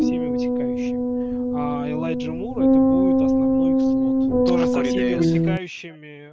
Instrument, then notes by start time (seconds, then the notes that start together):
tuba
0.00 B3
2.57 C4
4.30 B3
5.15 E3